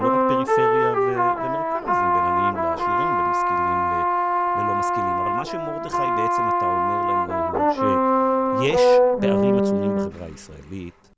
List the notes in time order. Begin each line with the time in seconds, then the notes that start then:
0.00 C4
0.47 A4
0.93 G4
1.16 F4
1.36 E4
1.87 F4
2.54 E4
2.78 F4
5.45 E4
5.92 F4
7.29 E4
7.57 D4
7.75 C4
8.71 B3
9.18 G3